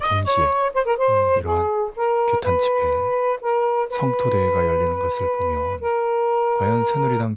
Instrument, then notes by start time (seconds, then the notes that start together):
saxophone
0.00 D#5
0.24 C#5
0.74 C5
0.85 A#4
0.97 C5
1.42 G#4
1.96 A#4
2.42 B4
3.40 A#4
3.89 B4
5.80 A#4